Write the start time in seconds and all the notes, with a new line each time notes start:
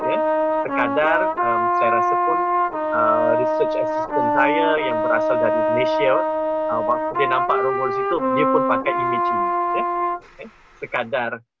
0.00 D#4
0.67 C#4
1.04 D#4
1.36 F4
2.72 D#4
4.08 D4
4.77 D#4
7.14 F4
7.48 G4
8.17 C4
8.85 F4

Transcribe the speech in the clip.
Ya. Sekadar um, saya rasa pun uh, research assistant saya yang berasal dari Indonesia. Uh, waktu dia nampak ronggol situ, dia pun pakai image ini. Ya. Okay. Sekadar